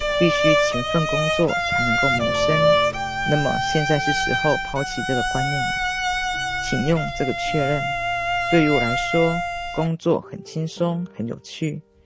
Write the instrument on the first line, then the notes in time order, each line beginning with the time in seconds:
violin
0.00 D5
0.72 D#5
1.48 F5
2.19 D5
2.93 G5
4.75 F#5
6.95 F5